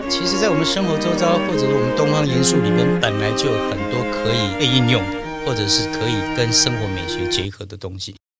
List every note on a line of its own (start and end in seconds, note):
0.00 0.77 A#3
0.00 0.77 C#4
0.00 0.74 C#5
0.06 0.77 F4
0.77 1.51 G3
0.77 1.51 A#3
0.77 2.25 D#4
0.77 1.16 D#5
1.16 1.51 C#5
1.51 1.88 G#3
1.51 2.26 G#3
1.51 2.25 C5
1.89 2.26 A#3
2.25 3.00 F3
2.25 2.60 C4
2.25 2.99 F4
2.25 3.02 G#4
2.60 2.98 D4
3.02 3.76 C4
3.02 4.50 D#4
3.02 3.75 G4
3.02 3.76 D#5
3.75 4.48 G#3
3.75 4.48 C5
3.75 5.24 F5
4.48 5.23 A#3
4.48 5.21 D4
4.48 7.44 A#4
5.21 7.45 D#3
5.21 7.07 D#4
5.21 7.45 G5
7.07 7.44 F4